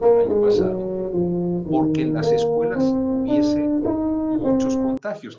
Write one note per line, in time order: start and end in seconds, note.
0.01 0.28 A#3
0.28 0.56 G#3
0.58 1.12 F#3
1.12 1.65 F3
1.65 2.20 D#3
2.21 2.75 A#3
2.75 3.28 C4
3.28 3.83 D4
3.84 4.39 D#4
4.43 4.97 C4